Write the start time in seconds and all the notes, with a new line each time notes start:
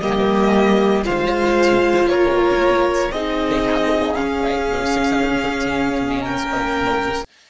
0.00 G3 A#3 G4 D#5
1.03 G#3 F4 C5 F5
2.06 A#3 A#4 C#5
3.10 C4 D#4 G#4 D#5
4.14 C#4 F5
6.21 A#3 A#4 G5